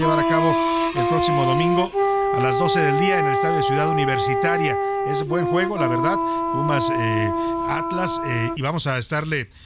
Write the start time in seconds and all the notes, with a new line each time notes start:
0.00 E4
0.91 F4
1.92 G4
5.24 F4
5.70 E4